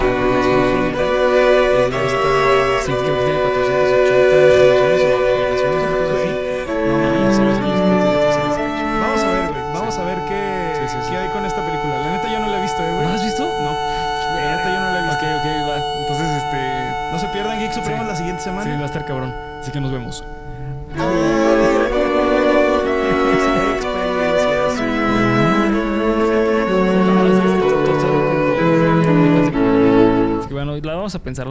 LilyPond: <<
  \new Staff \with { instrumentName = "violin" } { \time 4/4 \tempo 4 = 63 b'4 d''4 e''4 d''4~ | d''2. cis''4 | d''4 e''4 fis''2~ | fis''1~ |
fis''1~ | fis''2 cis''4 d''4 | e''4 d''4 e''4 cis''4~ | cis''4 b'2 a'4 | }
  \new Staff \with { instrumentName = "violin" } { \time 4/4 fis'4 b'4 cis''4 b'4~ | b'2. a'4~ | a'1~ | a'1~ |
a'1~ | a'2~ a'8 g'8 fis'4~ | fis'2 e'2 | fis'2 e'8 d'8 cis'4 | }
  \new Staff \with { instrumentName = "viola" } { \time 4/4 d'4 fis'4 g'4 fis'4~ | fis'2. e'4 | d'4. cis'8 d'2~ | d'1~ |
d'1~ | d'2 e'4 d'4 | cis'4 b2 a4~ | a2 gis4 e4 | }
  \new Staff \with { instrumentName = "cello" } { \time 4/4 b,4 b4 ais4 b4~ | b2. a8 g8 | fis8 d8 a4 d2~ | d1~ |
d1~ | d2 a4 b4 | ais4 b4 gis4 a4 | fis4 d4 e4 a,4 | }
>>